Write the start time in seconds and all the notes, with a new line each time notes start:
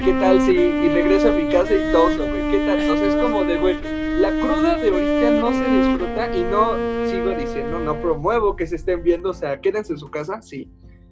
0.00 C4
0.55 D4
1.64 D#4
2.18 D4
3.83 D#4
4.92 D4
5.44 C4
6.00 A#3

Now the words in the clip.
¿Qué tal si y regreso a mi casa y toso, güey? ¿Qué tal? O sea, es como de, güey, la cruda de ahorita no se disfruta y no sigo diciendo, no promuevo que se estén viendo, o sea, quédense en su casa, sí.